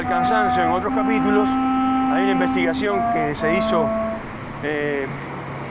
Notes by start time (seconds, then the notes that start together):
0.00 B3
0.86 C4
2.87 A#3
3.36 A3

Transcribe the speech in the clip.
el cansancio en otros capítulos, hay una investigación que se hizo, eh,